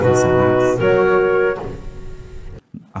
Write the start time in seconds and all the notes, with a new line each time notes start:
0.00 B2 D#4 F#4 B4
0.77 F#3 F#4 A#4 C#5